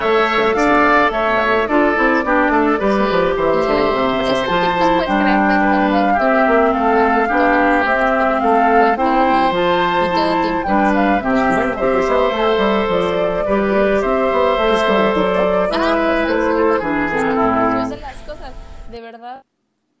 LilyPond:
<<
  \new Staff \with { instrumentName = "flute" } { \time 4/4 \tempo 4 = 107 e''4 f''4 e''4 d''4~ | d''2 e''2 | a''4 g''4. f''8 e''4 | f''2 e''4 f''4 |
g''4 a''2 g''8 f''8 | e''2. d''4~ | d''4 e''2 d''4 | e''4 c''4 b'8 a'4. | }
  \new Staff \with { instrumentName = "oboe" } { \time 4/4 cis''4 d''4 cis''4 a'4 | g'8 a'8 b'4 c''2~ | c''2 b'4 g'4 | a'4 g'2 a'4 |
c''2. b'4 | g'4 c''2. | b'4 c''2. | b'4. a'8 gis'4 e'4 | }
  \new Staff \with { instrumentName = "clarinet" } { \time 4/4 a'2. f'8 e'8 | d'4 g'2. | f'8 e'8 d'2 c'4~ | c'4 d'4 c'2 |
e'4 f'4 e'4 d'4 | c'4 g'4 a'2 | g'2 a'2 | e'2 d'8 c'4. | }
  \new Staff \with { instrumentName = "bassoon" } { \time 4/4 a4 d'4 a4 d'8 c'8 | b8 a8 g8 f8 e8 d8 c4 | f4 g2 c'8 ais8 | a4 b4 c'4 a4 |
c'4 f2 g4 | c4 c'8 b8 a8 g8 f4 | g4 c'8 b8 a8 g8 fis4 | gis4 a4 e4 a,4 | }
>>